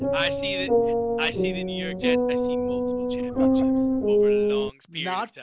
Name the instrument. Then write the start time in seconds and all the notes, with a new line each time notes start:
tuba
0.00 C#4
0.67 A#3
1.36 F#3
2.02 B3
3.35 C4
4.01 G#3